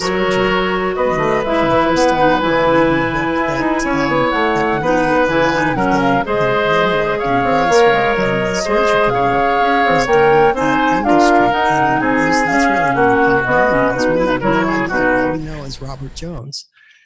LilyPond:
<<
  \new Staff \with { instrumentName = "flute" } { \time 4/4 \tempo 4 = 125 cis''2 dis''4 e''4 | fis''4 gis''2.~ | gis''4 fis''2 gis''4 | fis''8 f''8 dis''2 f''4~ |
f''4 dis''2 f''4~ | f''4 g''4 gis''4 f''4 | fis''4 gis''4 f''4 fis''4 | dis''4 b'4 cis''4 b'4 | }
  \new Staff \with { instrumentName = "oboe" } { \time 4/4 ais'2 b'2~ | b'1 | cis''2 b'2 | ais'4 c''2 cis''4~ |
cis''2 c''4 cis''4~ | cis''2 c''4 ais'4~ | ais'4 gis'2 fis'4~ | fis'4. b'8 ais'8 gis'8 fis'4 | }
  \new Staff \with { instrumentName = "clarinet" } { \time 4/4 fis'2. e'4~ | e'8 dis'8 e'2.~ | e'2 dis'4 e'8 dis'8 | cis'4 gis'2. |
ais'2 gis'2~ | gis'4 ais'4 dis'4 f'4 | dis'2 cis'2 | b8 cis'8 dis'8 e'16 dis'16 e'4 dis'4 | }
  \new Staff \with { instrumentName = "bassoon" } { \time 4/4 fis2 b8 a8 gis8 e8 | b4 e2 e'8 dis'8 | cis'8 b8 a4 b4 e4 | fis4 gis2 cis'8 c'8 |
ais8 gis8 fis4 gis4 cis4 | cis'8 c'8 ais4 c'4 d'4 | dis'4 c'4 cis'4 ais4 | b4 b,4 fis4 b,4 | }
>>